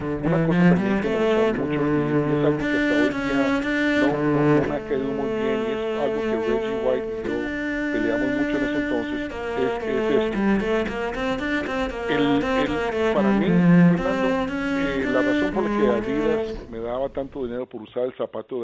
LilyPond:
\new Staff \with { instrumentName = "cello" } { \time 4/4 \tempo 4 = 116 d8 e8 f8 g8 a4 d4~ | d4 d'4 cis'4 d'4 | d4 a2.~ | a2 d'2~ |
d'2 ais4 a4 | g8 a8 ais8 c'8 d'8 c'8 ais4 | c'8 ais8 a8 g8 f4 c'4 | cis'4 d'4 gis4 a4 | }